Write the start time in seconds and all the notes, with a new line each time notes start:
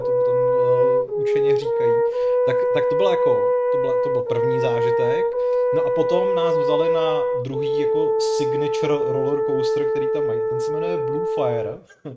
0.00 B4
1.08 G#4
1.61 A#4
2.12 B4
4.26 A#4
5.32 B4
7.52 A4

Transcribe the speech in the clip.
tomu tam uh, učeně říkají, tak, tak to bylo jako, to, byla, to byl první zážitek. No a potom nás vzali na druhý jako signature roller coaster, který tam mají. A ten se jmenuje Blue Fire.